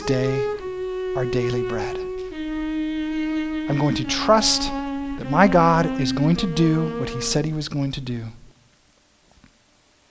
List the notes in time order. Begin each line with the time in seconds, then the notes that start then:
0.00 G#4
0.59 F#4
2.31 D#4
4.04 C#4
5.23 C4
6.35 A#3